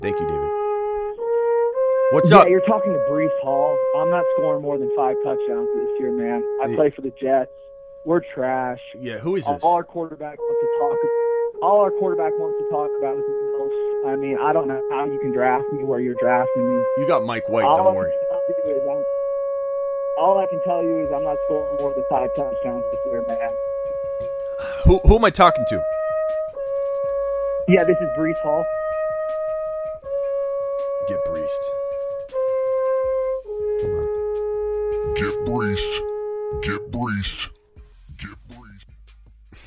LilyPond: \new Staff \with { instrumentName = "horn" } { \time 4/4 \tempo 4 = 52 gis'4 ais'8 c''8 cis''4 c''4 | gis'2 cis''2~ | cis''4 ais'4 gis'2~ | gis'2 c''4 cis''4~ |
cis''1~ | cis''2 dis''4 cis''4 | dis''2 cis''2 | c''4 gis'2. | }